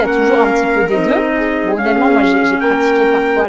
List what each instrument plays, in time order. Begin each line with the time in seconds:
0.00 bassoon A#3, clarinet C#4, viola A#4
0.06 trumpet F#5
0.45 trumpet F5
0.90 bassoon C4, clarinet D#4, trumpet D#5
1.35 viola G#4
1.76 bassoon C#4, clarinet C#4, trumpet F5
2.60 bassoon A#3, viola A#4, trumpet G5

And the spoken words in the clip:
y a toujours un petit peu des deux. Bon, honnêtement, moi j'ai pratiqué parfois